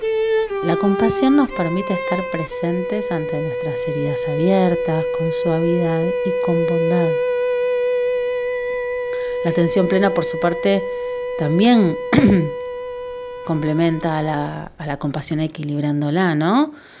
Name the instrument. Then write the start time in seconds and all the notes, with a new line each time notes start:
violin
0.00 A4
0.49 G4
1.49 C5
2.50 B4